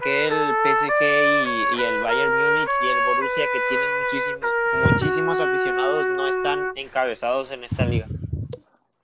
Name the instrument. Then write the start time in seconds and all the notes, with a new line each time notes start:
trumpet
0.00 B4
0.30 A4
0.88 D5
1.45 C#5
1.77 B4
2.08 A#4
2.66 C#5
3.21 B4
4.42 A#4
5.01 F#4